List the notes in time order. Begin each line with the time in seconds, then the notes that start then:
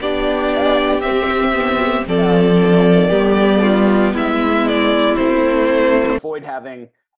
0.00 B3 D4 G4 D5
1.00 C4 E5
1.53 B3
2.07 F3 C4 A4 D5
3.09 G3 B3 G4
3.61 F4
4.13 G#3 E4 E5
4.67 D5
5.15 A3 C4 C5